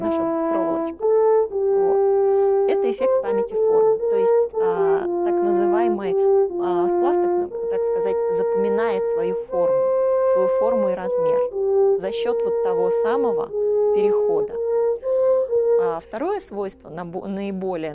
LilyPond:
\new Staff \with { instrumentName = "horn" } { \time 4/4 \tempo 4 = 120 e'2 a'4 g'4~ | g'2 c''8 ais'8 a'4 | ais'4 a'8 g'8 f'2 | g'4 f'2 ais'4~ |
ais'2. c''4~ | c''2 b'4 g'4 | ais'2. gis'4~ | gis'4 ais'4 c''4 ais'4 | }